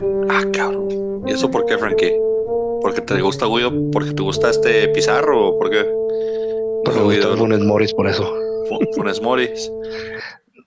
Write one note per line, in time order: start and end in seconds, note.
0.00 1.21 G3
1.23 1.54 C4
1.54 1.84 A#3
1.89 2.46 A3
2.46 3.08 A#3
3.09 3.67 C#3
3.67 4.29 D3
4.33 10.20 A3